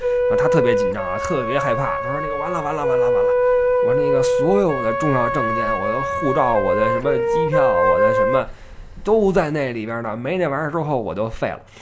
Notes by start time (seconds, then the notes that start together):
0.00 B4
0.95 C#5
2.80 B4
4.67 C#5
6.54 C5
7.04 A#4
7.51 C5